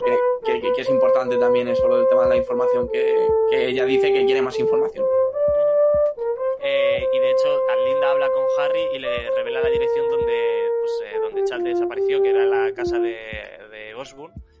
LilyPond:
\new Staff \with { instrumentName = "horn" } { \time 4/4 \tempo 4 = 146 b'4 a'8 b'8 c''4 b'4 | c''2 b'4 a'4~ | a'4 g'2 a'4 | c''4 d''2 ais'8 c''8 |
cis''4 c''2.~ | c''2 d''8 c''8 ais'4~ | ais'2. a'8 g'8 | f'4 g'2 f'4 | }